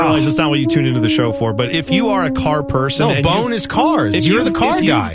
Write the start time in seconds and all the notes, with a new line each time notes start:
0.00 D#4
0.62 E4
0.91 D#4
1.23 C#4
1.87 C4
2.47 C#4
3.74 D#4
4.37 E4
4.70 D#4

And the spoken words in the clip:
realize it's not what you tune into the show for, but if you are a car person, No, Bone is cars. if You're the car if you've- guy.